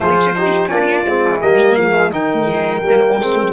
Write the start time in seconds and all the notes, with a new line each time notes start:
0.00 F3 F4 G#4 C5
0.36 D#4 G4
0.68 A#3 D4 F4 D5
1.05 G#3 C4
1.40 G3 A#3 G4 D#5
1.75 F3 G#4 F5
2.11 D#3 D#4 A#4 G5
2.46 F3
2.82 G3 A#3
3.18 G#3 C4